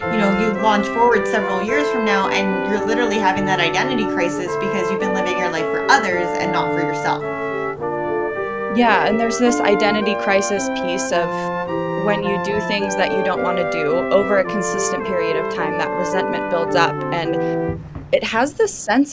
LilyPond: <<
  \new Staff \with { instrumentName = "trumpet" } { \time 4/4 \tempo 4 = 108 f''4 e''4 d''4 c''4 | b'4 a'2. | c''4 d''4 e''4 f''4~ | f''4 e''4 d''2 |
e''4 f''4 g''2 | a''4 ais''4 a''4 g''4 | f''4 e''4 d''4 c''4 | d''8 c''8 b'4 a'4 g'4 | }
  \new Staff \with { instrumentName = "horn" } { \time 4/4 c''2 b'4 a'4 | g'2 fis'4.~ fis'16 gis'16 | a'4. fis'8 a'2~ | a'4. g'8 f'4 ais'4~ |
ais'4 a'4 d''4 c''4~ | c''2. b'8 cis''8 | d''4 c''8 b'8 a'2~ | a'4. g'4 fis'8 e'4 | }
  \new Staff \with { instrumentName = "trombone" } { \time 4/4 a'4 g'4. f'8 e'4 | d'1 | e'4 d'4 cis'4 d'4~ | d'4 cis'4 d'4 g'4~ |
g'4 f'2 e'4 | f'4 g'4 f'8 e'8 d'4 | g'2 f'4 e'4 | d'2~ d'8 c'8 b4 | }
  \new Staff \with { instrumentName = "tuba" } { \time 4/4 f4 c'4 g4 a4 | b8 c'8 d'4 d4 d'4 | a4 b4 a8 g8 fis8 e8 | d4 a4 ais8 a8 g4 |
cis'4 d'4 ais4 c'4 | f4 e4 f4 g8 a8 | b4 c'4 f8 g8 a8 g8 | fis4 g4 d4 e4 | }
>>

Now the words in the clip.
you know you launch forward several years from now and you're literally having that identity crisis because you've been living your life for others and not for yourself. Yeah and there's this identity crisis piece of when you do things that you don't want to do over a consistent period of time that resentment builds up and it has this sense